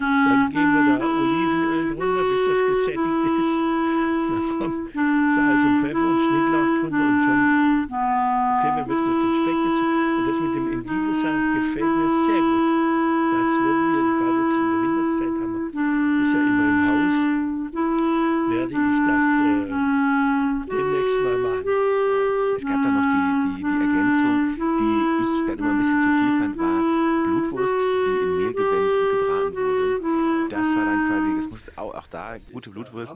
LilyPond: \new Staff \with { instrumentName = "clarinet" } { \time 4/4 \tempo 4 = 61 cis'8 d'8 e'4 fis'4 e'4~ | e'4 d'4 e'4 d'4 | b4 e'2 dis'4 | e'1 |
d'2 e'4 d'4 | cis'4 fis'4 g'4 cis'4 | d'4 e'4 d'4 e'4 | fis'4 g'4 fis'8 e'8 dis'4 | }